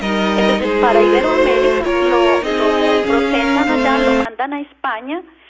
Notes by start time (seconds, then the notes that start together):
0.00 G3 D#4 A#4 D#5
0.59 G#3 G#4 C5
0.90 F4
1.22 A3 F#4 C5
1.82 A#3 F4 A#4 C#5
2.41 C4 D#4 G#4 D#5
3.03 C#4 F5
3.33 A#4
3.65 A3 C4 C5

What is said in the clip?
Entonces, para Iberoamérica lo, lo procesan allá, lo mandan a España